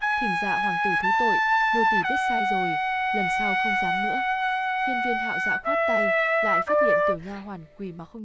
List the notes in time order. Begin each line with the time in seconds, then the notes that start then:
0.00 G#5
1.02 A5
2.03 F#5
5.64 E5
6.67 D5